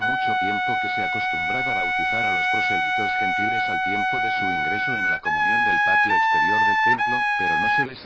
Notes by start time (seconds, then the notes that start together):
0.00 F#5
5.24 G#5
6.08 A5
6.98 G#5